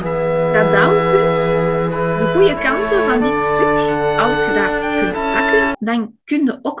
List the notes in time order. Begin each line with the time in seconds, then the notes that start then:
0.00 E3 B3 G#4 E5
1.90 E4 B4
2.56 A3 A4 C#5
3.18 D3 D4 D5
3.87 F#5
4.51 D4
4.81 G5
5.13 C#4 E4 A5